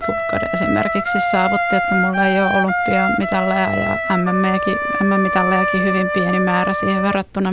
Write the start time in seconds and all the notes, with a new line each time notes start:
0.00 E5
1.05 F5
2.13 G5
2.67 F5
3.21 E5
4.25 D5